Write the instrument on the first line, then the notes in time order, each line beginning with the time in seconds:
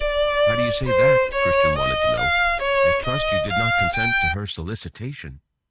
violin
0.00 D5
0.86 C5
1.32 C#5
1.75 D#5
2.17 F5
2.59 C#5
3.03 D#5
3.49 F5
3.92 G5